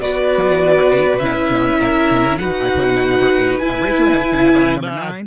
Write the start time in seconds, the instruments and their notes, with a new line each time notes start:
0.00 cello B3, viola F#4, violin B4 D5
1.18 cello C#4, viola E4, violin E5
1.79 violin A#4
2.38 cello D#4, viola F#4, violin B4 F#5
3.58 viola E4, cello E4, violin G#5